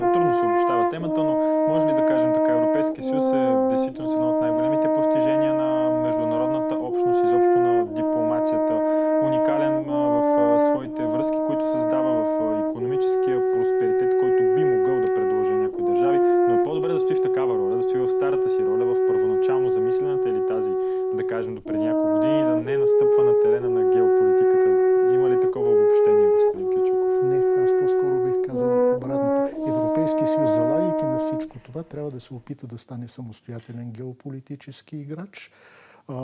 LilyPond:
\new Staff \with { instrumentName = "horn" } { \time 4/4 \tempo 4 = 61 f'4 dis'2 c'4 | dis'2. f'4 | dis'2 d'4 dis'4~ | dis'4 fis'2. |
f'4 fis'2.~ | fis'2 dis'4 gis'4 | fis'2 gis'4 fis'4~ | fis'4 b8 cis'8 dis'2 | }